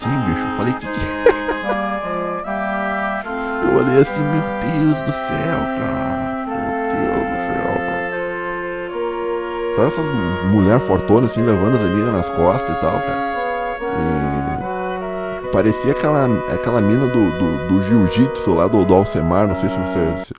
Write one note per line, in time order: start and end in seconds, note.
0.00 0.82 G#2
0.00 0.81 C4
0.00 0.80 D#4
0.00 0.82 G#4
0.80 1.61 G#3
0.80 1.62 D#4
0.80 2.42 G#4
0.80 1.64 C5
1.61 2.01 G3
1.61 1.99 A#3
1.61 2.44 D5
1.99 2.43 F3
1.99 2.40 G#3
2.44 3.23 G3
2.44 3.25 A#3
2.44 3.23 G4
2.44 3.22 E5
3.22 4.04 A3
3.22 4.05 C4
3.22 4.03 F4
3.22 4.84 F5
4.03 4.86 G3
4.03 4.85 B3
4.03 6.46 G4
4.85 8.10 C4
4.85 6.45 C4
4.85 6.47 E5
6.45 7.26 A3
6.45 8.90 A4
6.45 8.11 F5
7.30 8.92 F3
8.10 10.53 F4
8.10 8.88 C5
8.88 10.14 A#3
8.88 11.35 A#4
8.88 10.50 C#5
10.14 10.54 G#3
10.54 11.34 F#3
10.54 11.34 F#4
10.54 12.16 D#5
11.34 12.15 G#3
11.34 13.78 G#4
11.34 12.15 C5
12.15 12.97 C#3
12.15 14.58 C#5
12.15 13.78 F5
12.97 13.33 C#4
13.33 13.73 B3
13.79 14.19 A#3
13.79 14.60 C#4
13.79 15.00 F#5
14.19 14.59 G#3
14.59 15.40 F#3
14.59 18.65 F#4
14.59 14.99 B4
15.00 15.41 A#4
15.00 15.41 E5
15.40 17.83 B3
15.40 19.47 B4
15.40 18.65 D#5
17.86 18.61 A#3
18.61 19.42 G#3
18.61 19.44 G#4
18.61 20.24 E5
19.44 20.24 F#3
19.44 20.24 C#4
19.44 20.24 A#4